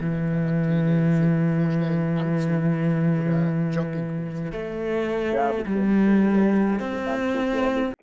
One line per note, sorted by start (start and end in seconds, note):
0.00 4.52 E3
4.52 5.65 A3
5.66 6.79 G3
6.79 7.92 C4